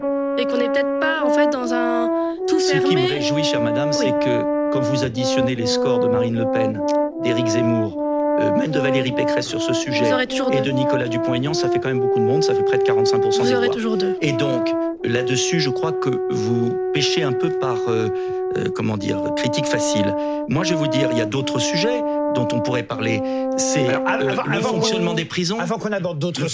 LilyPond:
\new Staff \with { instrumentName = "horn" } { \time 4/4 \tempo 4 = 76 cis'4. d'8 e'4 fis'4 | d'2~ d'8 c'8 b4 | c'8 d'8 e'4 d'4 c'8 d'8 | e'8 d'8 c'8 d'8 e'8 f'8 g'4~ |
g'4. fis'8 e'4 fis'4~ | fis'1 | d'2 dis'4 d'4~ | d'4 c'2 a4 | }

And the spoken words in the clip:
Et qu'on n'est peut-être pas en fait dans un tout fermé. Ce qui me réjouit, chère madame, c'est que quand vous additionnez les scores de Marine Le Pen, d'Éric Zemmour, euh, même de Valérie Pécresse sur ce sujet et de Nicolas Dupont-Aignan, ça fait quand même beaucoup de monde, ça fait près de 45% vous aurez toujours deux. Et donc, là-dessus, je crois que vous pêchez un peu par, euh, euh, comment dire, critique facile. Moi, je vais vous dire, il y a d'autres sujets dont on pourrait parler. C'est euh, le fonctionnement des prisons. Avant qu'on aborde d'autres sujets.